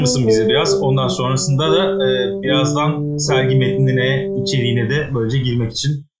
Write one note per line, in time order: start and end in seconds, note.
0.00 0.20 B3
0.24 0.64 A3
0.64 1.02 G3
1.02 1.63 F#3
1.64 2.44 G3
2.44 3.25 D3
3.27 4.89 G3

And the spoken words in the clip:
mısın bize biraz? Ondan sonrasında da e, birazdan sergi metnine, içeriğine de böylece girmek için